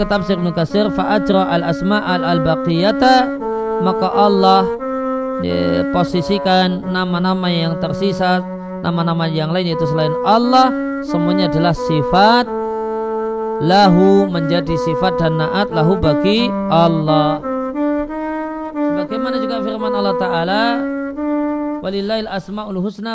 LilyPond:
\new Staff \with { instrumentName = "bassoon" } { \time 4/4 \tempo 4 = 88 gis4 cis'2 c'4 | cis'4 a4 ais4 c'4 | cis'4 cis4 fis2~ | fis2~ fis16 b4 cis'8.~ |
cis'16 d'4 b4 a4.~ a16~ | a16 d'8. cis'8 b4. a8 d'8 | g4 d'8 c'8 d'8 dis'4 d'8 | c'4 b4 cis'4 d'4 | }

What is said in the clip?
ke tafsir Ibnu Katsir fa'ajra al-asma al-baqiyata maka Allah ya, posisikan nama-nama yang tersisa nama-nama yang lain yaitu selain Allah semuanya adalah sifat lahu menjadi sifat dan naat lahu bagi Allah. Sebagaimana juga firman Allah Ta'ala Walillahil asma'ul husna